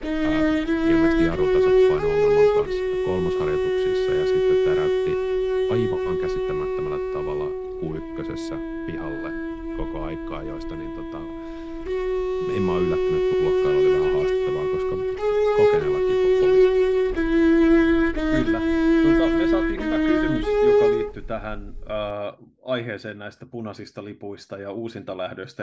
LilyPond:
\new Staff \with { instrumentName = "viola" } { \time 4/4 \tempo 4 = 91 dis'4 e'4 fis'4 gis'4 | fis'1~ | fis'1 | e'1~ |
e'2 fis'2~ | fis'2. gis'4 | fis'2 e'4. dis'8 | e'2 dis'4 gis'4 | }